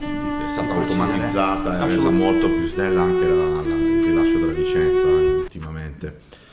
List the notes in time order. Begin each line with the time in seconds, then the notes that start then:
0.00 D4
1.79 E4
2.72 F#4
3.64 E4
4.53 F#4